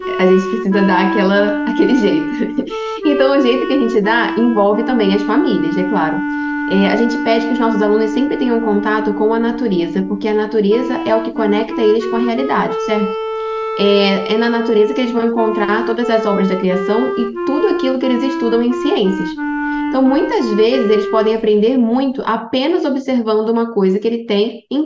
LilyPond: \new Staff \with { instrumentName = "clarinet" } { \time 4/4 \tempo 4 = 90 fis'4 e'4 d'2 | a'8 g'8 fis'4 e'4 d'4~ | d'1~ | d'1 |
e'4 d'8 e'8 fis'8 gis'8 a'4~ | a'2. f'4 | a'4 g'4 f'4 e'4 | f'8 dis'8 d'4 dis'8 f'8 g'4 | }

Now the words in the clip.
a gente precisa dar aquela, aquele jeito. Então, o jeito que a gente dá envolve também as famílias, é claro. É, a gente pede que os nossos alunos sempre tenham contato com a natureza, porque a natureza é o que conecta eles com a realidade, certo? É, é na natureza que eles vão encontrar todas as obras da criação e tudo aquilo que eles estudam em ciências. Então, muitas vezes, eles podem aprender muito apenas observando uma coisa que ele tem em